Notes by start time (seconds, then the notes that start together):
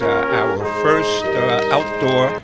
0.00 A#3 C#4 F4 A#4
0.28 G4
0.58 G#3 D#4 G#4 C5
1.21 G3 A#4 D#5
1.79 G#3 G#4 C5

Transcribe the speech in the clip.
uh, our first uh, outdoor